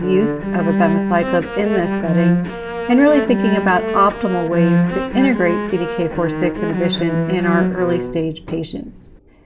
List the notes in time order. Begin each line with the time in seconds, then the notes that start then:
0.00 D3
0.42 G3
1.21 C4
1.44 A#3
1.64 A3
1.83 G3
2.04 F3
2.48 A#3
3.07 A3
3.27 G3
3.69 A3
4.11 A#3
4.51 F3
4.90 C4
5.12 G3
5.32 G#3
5.69 A#3
6.15 D#3
6.55 G#3
6.73 F#3
6.97 E3
7.37 F#3
7.76 B2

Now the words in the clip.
use of abemaciclib in this setting and really thinking about optimal ways to integrate CDK4/6 inhibition in our early stage patients.